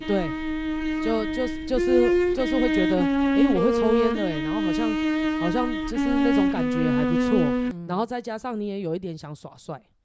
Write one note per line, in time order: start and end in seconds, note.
0.01 1.76 D#4
1.76 2.35 F4
2.39 2.97 D#4
2.97 3.56 C#4
3.56 4.14 A#3
4.14 5.93 D#4
5.94 6.53 C#4
6.55 7.71 B3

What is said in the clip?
对，就就就是就是会觉得，哎、欸，我会抽烟了、欸，哎，然后好像好像就是那种感觉还不错。嗯、然后再加上你也有一点想耍帅，